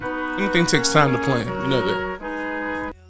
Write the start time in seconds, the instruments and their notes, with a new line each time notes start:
0.00 bassoon B3, clarinet D#4, oboe F#4, flute B4
0.71 bassoon A#3, clarinet C#4, flute C#5
1.06 oboe G#4
1.44 bassoon F#3, clarinet F#4, oboe A#4
2.18 bassoon G#3, clarinet D#4, oboe G#4, flute B4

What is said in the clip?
anything takes time to plan. We know that.